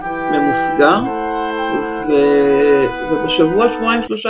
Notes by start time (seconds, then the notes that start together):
0.00 E3 E4 G4 G5
1.00 A3 C5 F#5
1.57 G5
1.79 F#5
2.07 B3 B4
3.07 D#4
3.57 A4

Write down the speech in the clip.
ממוסגר, ו, ובשבוע, שבועיים, שלושה